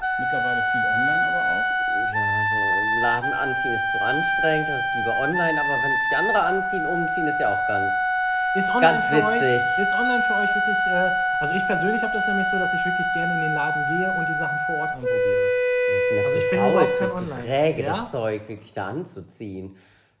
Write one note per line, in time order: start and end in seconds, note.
0.00 2.12 F#5
2.12 3.19 A5
3.20 5.32 G5
5.32 6.39 A5
6.40 14.97 F#5
15.02 17.16 B4